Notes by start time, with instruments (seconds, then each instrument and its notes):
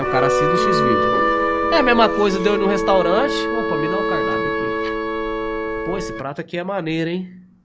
0.00 double bass B3, clarinet F#4, horn B4, oboe D5
0.56 double bass A3
1.12 double bass G#3, clarinet E4
2.26 double bass A3, horn A4, oboe C#5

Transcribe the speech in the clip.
O cara assina um X-Vídeo. É a mesma coisa, deu ir no restaurante, opa, me dá o cardápio aqui. Pô, esse prato aqui é maneiro, hein?